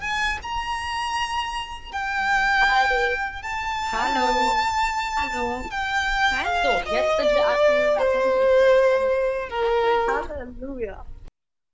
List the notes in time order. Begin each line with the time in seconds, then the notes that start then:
0.00 G#5
0.42 A#5
1.92 G5
3.42 A5
5.70 G5
6.44 F5
6.85 D#5
7.22 D5
7.98 C5
9.49 A#4